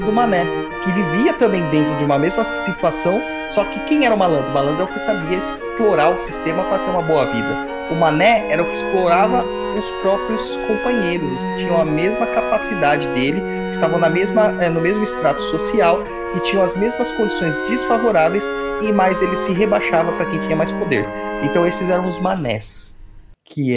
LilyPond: <<
  \new Staff \with { instrumentName = "oboe" } { \time 4/4 \tempo 4 = 86 dis''4 d''4 dis''4 f''4 | g''2 dis''4 f''8 dis''8 | cis''4 dis''4 f''4 fis''4 | gis''4 ais''2 gis''4 |
ais''4 gis''2 fis''4~ | fis''4 dis''2 cis''4 | fis''2 f''4 dis''4 | cis''2 c''2 | }
  \new Staff \with { instrumentName = "flute" } { \time 4/4 ais'2~ ais'8 a'8 ais'4~ | ais'2 gis'2 | ais'4 gis'2 ais'4 | b'4 ais'8 b'8 cis''4 b'4 |
ais'4 dis''4 cis''8 b'8 ais'4~ | ais'4 b'2 ais'4~ | ais'4 c''4 cis''4 c''4 | ais'2 gis'2 | }
  \new Staff \with { instrumentName = "horn" } { \time 4/4 g'4 f'4 dis'4 d'4 | dis'2. cis'8 dis'8 | f'4 dis'4 cis'2 | dis'8 f'8 fis'2~ fis'8 f'8 |
fis'2 f'4 fis'4~ | fis'2 gis'4 f'4 | dis'8 f'8 fis'4 gis'4. fis'8 | f'4 dis'2. | }
  \new Staff \with { instrumentName = "cello" } { \time 4/4 dis4 ais4 c'4 ais4 | dis'4 cis'4 c'4 cis'4 | ais4 c'4 cis'4 ais4 | gis4 fis8 gis8 ais8 b8 cis'4 |
fis4 b4 cis'4 fis4~ | fis4 b4 gis4 ais4 | dis'2 cis'4 gis4 | ais8 gis8 g4 gis2 | }
>>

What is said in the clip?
e do mané que vivia também dentro de uma mesma situação, só que quem era o malandro? O malandro é o que sabia explorar o sistema para ter uma boa vida. O mané era o que explorava os próprios companheiros, os que tinham a mesma capacidade dele, que estavam na mesma, é, no mesmo extrato social, que tinham as mesmas condições desfavoráveis e mais ele se rebaixava para quem tinha mais poder. Então esses eram os manés, que